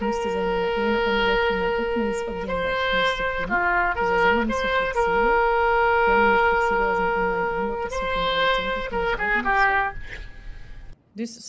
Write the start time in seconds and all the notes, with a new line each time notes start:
0.00 A#4
2.47 C5
3.48 F4
3.95 A#4
4.48 C5
4.95 A#4
7.90 C5
8.91 A#4
9.18 G#4
9.44 G4